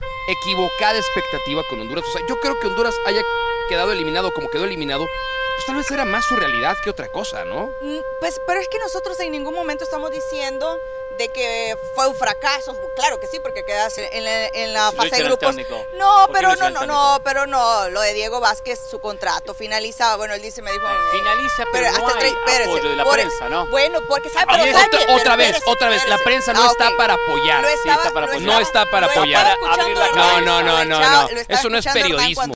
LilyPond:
\new Staff \with { instrumentName = "oboe" } { \time 4/4 \tempo 4 = 61 c''2 ais'2~ | ais'4 c''4 d''4 c''4~ | c''1~ | c''1~ |
c''1~ | c''4 d''4 ais'2~ | ais'4 a'4 c''4 ais'4~ | ais'4 c''4 ais'2 | }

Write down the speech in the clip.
equivocada expectativa con Honduras. O sea, yo creo que Honduras haya quedado eliminado como quedó eliminado pues tal vez era más su realidad que otra cosa, ¿no? Mm, pues, pero es que nosotros en ningún momento estamos diciendo de que fue un fracaso. Claro que sí, porque quedas en la, en la fase de grupos. No, pero no, no, no, pero no. Lo de Diego Vázquez, su contrato finaliza. Bueno, él dice, me dijo. Eh, finaliza, pero, no hay apoyo de la prensa, ¿no? Bueno, porque sabe, pero ah, otra, otra vez, otra vez, la prensa no ah, está para apoyar. sí, está para apoyar. no está para apoyar. no, no, no, no, no. Eso no es periodismo.